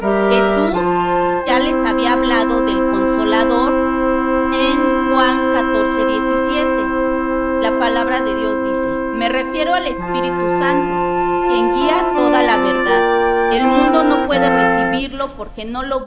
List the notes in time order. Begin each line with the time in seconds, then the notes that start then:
0.00 G3 G4 A#4 E5
0.70 F3 F4 C5 A5
1.42 C4 E4 G5
9.97 F3 A5
10.03 F4
11.40 F4
11.79 E4
12.13 D4 D5
12.49 C4
12.85 A#3 G5
13.57 C4 E4 C5
13.91 A#4
14.28 F3 C4 A4 F5